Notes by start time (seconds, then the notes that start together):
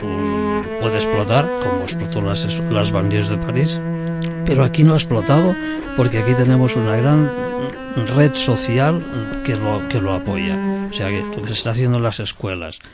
0.00 G#3
0.63 A3
1.23 B3
1.90 E3
5.20 E4
5.47 D#4
5.84 C#4
6.13 B3
6.47 A3
7.09 B3
7.74 C4
9.00 C#4
10.25 G3
10.88 G#3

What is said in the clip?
un, puede explotar, como explotó las, las banlieues de París, pero aquí no ha explotado porque aquí tenemos una gran red social que lo, que lo apoya. O sea, que lo que se está haciendo en las escuelas,